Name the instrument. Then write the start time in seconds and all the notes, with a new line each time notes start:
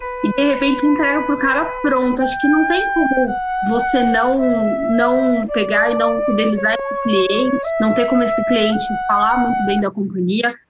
flute
0.00 B4
2.19 G5
3.26 F#5
4.36 E5
5.47 D5
6.56 C#5
7.63 E5
8.71 F#5